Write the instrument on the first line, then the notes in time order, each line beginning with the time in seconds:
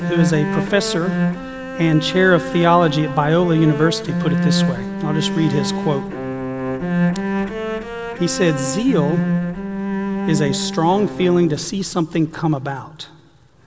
cello
0.00 F3
0.32 G3
0.68 A3
1.00 F3
1.34 C4
3.36 A3
4.07 F3
4.74 G3
6.13 C3
6.80 F3
7.13 G3
7.48 A3
7.82 A#3
8.17 C4
8.87 F3
9.54 G3
10.88 C3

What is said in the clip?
who is a professor and chair of theology at Biola University, put it this way. I'll just read his quote. He said, Zeal is a strong feeling to see something come about.